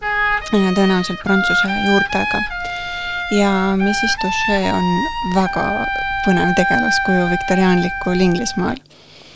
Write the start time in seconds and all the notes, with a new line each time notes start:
0.01 G#4
0.40 D#5
1.26 F5
1.67 G5
2.08 G#5
2.49 F5
3.78 G5
4.17 A5
4.62 A#5
5.44 G5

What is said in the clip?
äh, tõenäoliselt prantsuse juurtega. ja Mrs Touche on väga põnev tegelaskuju viktoriaanlikul Inglismaal